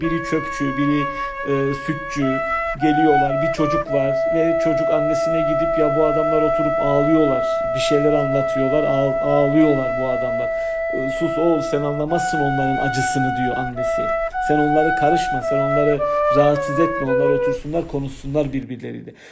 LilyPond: \new Staff \with { instrumentName = "flute" } { \time 4/4 \tempo 4 = 109 cis''1 | e''4 fis''4 e''8 d''8 e''4~ | e''1~ | e''1~ |
e''1~ | e''2 fis''2~ | fis''4 e''4 fis''2 | e''4 d''4 cis''4 b'4 | }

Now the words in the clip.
Biri çöpçü, biri e, sütçü. Geliyorlar bir çocuk var ve çocuk annesine gidip ya bu adamlar oturup ağlıyorlar. Bir şeyler anlatıyorlar ağ, ağlıyorlar bu adamlar. E, sus oğul sen anlamazsın onların acısını diyor annesi. Sen onları karışma, sen onları rahatsız etme, onlar otursunlar, konuşsunlar birbirleriyle.